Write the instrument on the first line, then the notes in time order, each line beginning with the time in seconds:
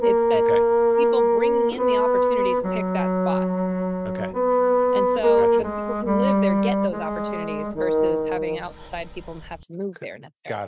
bassoon
0.00 A#3
1.76 B3
2.63 F#3
4.33 B3
5.21 A#3
5.61 G#3
6.05 G3
6.90 G#3
7.74 D#3